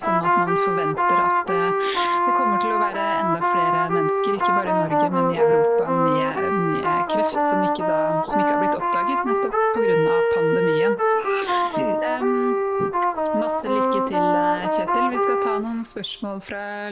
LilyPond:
\new Staff \with { instrumentName = "trombone" } { \time 4/4 \tempo 4 = 123 e'8 f'8 g'4 f'4 g'4 | f'2 e'4 f'4 | g'4 f'8 dis'8 d'8 c'8 ais4 | c'4 g'4 f'8 dis'8 d'4 |
dis'4 d'4 f'4 g'8 a'8 | ais'2~ ais'8 a'8 g'8 f'8 | dis'4 g'4. f'8 dis'4 | c'4 d'4 dis'8 f'8 g'4 | }